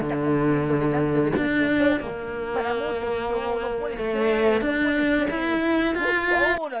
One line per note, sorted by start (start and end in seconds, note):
0.00 1.32 D3
1.36 2.00 D4
2.00 3.97 A#3
3.97 4.61 A3
4.61 5.27 D4
5.30 5.95 E4
5.95 6.58 F4